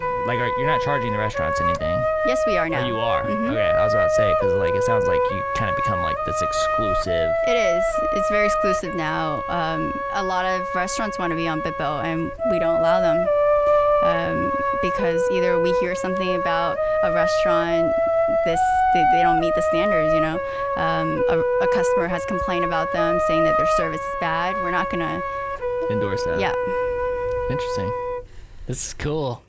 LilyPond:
\new Staff \with { instrumentName = "flute" } { \time 4/4 \tempo 4 = 68 b'4. cis''8 dis''4 cis''4 | dis''4 b'4 cis''4 dis''4 | e''4 dis''4 cis''2~ | cis''2 e''4 d''4 |
cis''4 b'4 cis''4 dis''4 | e''4 fis''4 dis''4 cis''4 | b'4 cis''4 dis''4 cis''4~ | cis''4 b'2. | }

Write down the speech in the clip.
like? Are, you're not charging the restaurants anything? Yes, we are now. Oh, you are. Okay, I was about to say because like it sounds like you kind of become like this exclusive. It is. It's very exclusive now. Um, a lot of restaurants want to be on Bippo, and we don't allow them um, because either we hear something about a restaurant this they, they don't meet the standards. You know, um, a, a customer has complained about them, saying that their service is bad. We're not gonna. endorse that. Yeah, Interesting. This is cool.